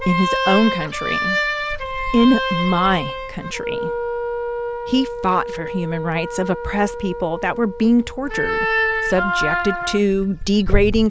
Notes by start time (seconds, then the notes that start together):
0.00 C5
0.91 D5
1.79 C5
3.52 A#4
8.29 A4
9.15 F4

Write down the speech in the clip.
in his own country. In my country. He fought for human rights of oppressed people that were being tortured, subjected to degrading